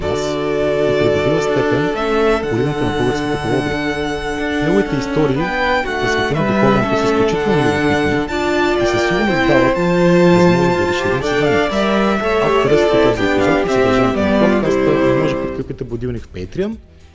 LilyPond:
<<
  \new Staff \with { instrumentName = "violin" } { \time 4/4 \tempo 4 = 123 d''1 | e''4 fis''2.~ | fis''2. g''4 | fis''4 e''2 fis''4~ |
fis''4 a''4 g''2 | a''2. g''8 f''8 | e''2 d''4 g''8 f''8 | e''4 d''4 c''2 | }
  \new Staff \with { instrumentName = "violin" } { \time 4/4 a'1~ | a'1~ | a'2. b'4 | fis'4 b'4 a'2~ |
a'4 d''2 c''4~ | c''2. d''4~ | d''4 cis''4 a'4 g'4~ | g'4. f'8 e'2 | }
  \new Staff \with { instrumentName = "viola" } { \time 4/4 fis'1 | cis'4 d'2.~ | d'1~ | d'2 cis'4 d'4~ |
d'4 f'2 e'4 | f'2~ f'8 g'8 a'4 | ais'4 a'8 g'8 f'8 e'8 d'4 | c'4 b4 g2 | }
  \new Staff \with { instrumentName = "cello" } { \time 4/4 d2. d'4 | a4 d2.~ | d4 d'4 cis'4 b4 | a4 g4 a4 d4~ |
d4 d'4 ais4 c'4 | f2 f'4 d'4 | g4 a4 d'8 c'8 b4 | c'4 g4 c2 | }
>>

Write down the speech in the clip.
нас и придобива степен по линията на българските колобри. Неговите истории за света на духовното са изключително любопитни и със сигурност дават възможност да разширим съзнанието си. Ако харесвате този епизод и съдържанието на подкаста, може да подкрепите Будилник в Patreon